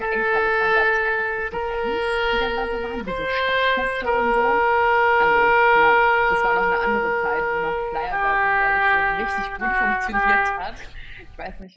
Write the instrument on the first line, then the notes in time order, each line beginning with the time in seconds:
oboe
0.00 A4
1.52 A#4
3.06 C5
4.05 A#4
8.10 G4
9.59 F#4
10.12 G4